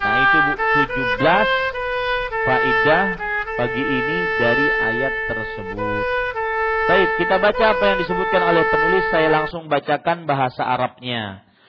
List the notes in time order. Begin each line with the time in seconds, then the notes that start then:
0.00 G4
0.57 A4
0.89 B4
1.17 C5
1.73 B4
2.31 A4
3.18 G#4
3.45 A4
5.77 B4
6.34 A4
7.53 B4
8.08 A4